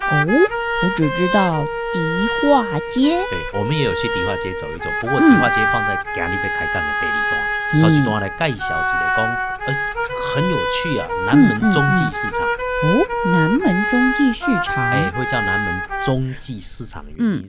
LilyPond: \new Staff \with { instrumentName = "oboe" } { \time 4/4 \tempo 4 = 119 g'8 gis'8 ais'4 c''4 ais'4~ | ais'2 b'4 ais'4~ | ais'4. gis'8 g'2 | gis'1~ |
gis'4 fis'2 gis'8. ais'16 | b'2 ais'8 gis'8 fis'4 | gis'8 ais'8 b'4 ais'4 gis'4~ | gis'8 f'8 g'4 gis'4. g'8 | }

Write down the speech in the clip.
哦，我只知道迪化街，对，我们也有去迪化街走一走，不过嗯。迪化街放在今日被开杠的第二段，嘿。到这段来介绍一个讲，呃，很有趣啊，南门中继市场，哦，南门中继市场，哎、会叫南门中继市场的原因，嗯。